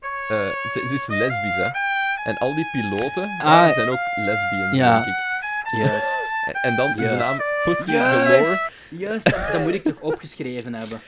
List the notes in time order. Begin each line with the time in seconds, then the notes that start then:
0.02 C#5
1.09 D#5
1.29 F5
1.74 G5
2.17 G#5
3.48 D#5
3.91 F5
4.80 F#5
5.42 G#5
5.65 A5
6.53 G5
6.98 F#5
7.19 E5
7.39 D5
7.87 G5
8.25 E5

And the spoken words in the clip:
eh, ze, ze is lesbisch, hè. En al die piloten Ah, zijn ook lesbians, ja. denk ik. Juist. En, en dan is de naam Pussy Galore. Juist, juist dat, dat moet ik toch opgeschreven hebben.